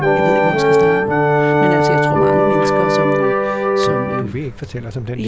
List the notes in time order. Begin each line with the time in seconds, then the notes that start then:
0.00 G3 D4 B4 G5
0.52 A3 C#4 A4
1.06 D3 D4 F#5
2.11 G3 B4 D5
3.21 G4